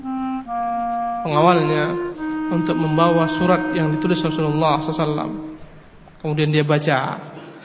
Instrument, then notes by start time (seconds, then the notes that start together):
clarinet
0.00 C4
0.44 A#3
1.29 F4
2.14 D#4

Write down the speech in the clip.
pengawalnya untuk membawa surat yang ditulis Rasulullah SAW. Kemudian dia baca.